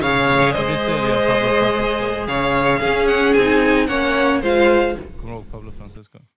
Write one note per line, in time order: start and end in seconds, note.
0.00 0.54 C#3
0.00 2.85 G#4
0.00 0.53 C#5
0.00 0.52 F5
0.52 2.27 G#3
0.52 2.27 C5
0.52 2.26 D#5
2.27 2.80 C#3
2.27 2.79 C#5
2.27 3.06 F5
2.79 3.34 C#4
2.79 3.86 G#4
2.86 3.39 C#4
3.06 3.33 F#5
3.33 3.88 C4
3.33 3.88 D#4
3.33 3.86 G#5
3.86 4.42 A#3
3.86 4.41 C#4
3.86 4.41 C#5
3.86 4.40 F#5
4.42 4.95 G#3
4.42 4.97 F4
4.42 4.95 C5
4.42 4.97 F5